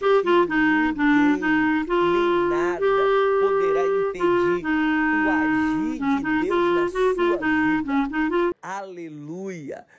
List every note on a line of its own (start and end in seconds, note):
0.01 0.23 G4
0.23 0.47 F4
0.47 0.93 D#4
0.95 1.38 D4
1.38 1.85 D#4
1.86 2.78 F4
2.78 4.16 G4
4.16 4.60 F4
4.60 5.97 D#4
5.97 6.20 C#4
6.21 6.44 D#4
6.47 6.91 F4
6.91 7.14 F#4
7.15 7.38 F4
7.38 7.83 D#4
7.83 8.06 C#4
8.10 8.29 D#4
8.29 8.52 F4